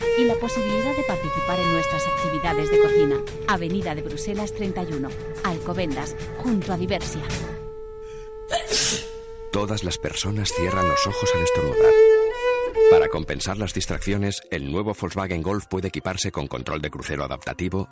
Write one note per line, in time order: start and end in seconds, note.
0.01 0.42 A#4
0.43 1.24 C5
1.24 2.46 C#5
2.46 3.27 G#4
3.27 10.46 A4
10.50 10.67 B4
10.67 11.08 C#5
11.10 11.72 B4
11.72 12.30 A4
12.30 12.71 B4
12.74 13.15 A4